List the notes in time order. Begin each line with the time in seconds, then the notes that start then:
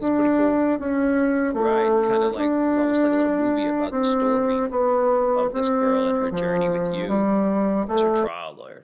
0.00 D4
0.79 C#4
1.53 A3
2.36 D4
3.90 C4
4.70 B3
5.52 C4
6.31 F3
7.07 G3
7.87 A3